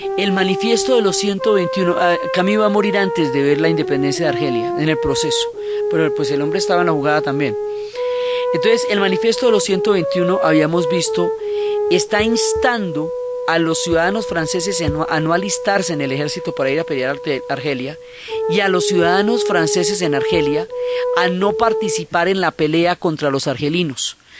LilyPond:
\new Staff \with { instrumentName = "horn" } { \time 4/4 \tempo 4 = 87 g'2 c''2 | ais'4 gis'8 fis'8 f'4 ais'4 | gis'2.~ gis'8 b'8~ | b'4 a'8 b'8 gis'8 cis''4 b'8 |
a'8 gis'4 a'4 b'4.~ | b'1~ | b'2~ b'8 a'8 gis'4~ | gis'4 a'4 b'4 a'4 | }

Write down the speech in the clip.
el manifiesto de los 121, uh, Camus iba a morir antes de ver la independencia de Argelia, en el proceso, pero pues el hombre estaba en la jugada también. Entonces, el manifiesto de los 121, habíamos visto, está instando a los ciudadanos franceses a no, alistarse en el ejército para ir a pelear Argelia y a los ciudadanos franceses en Argelia a no participar en la pelea contra los argelinos,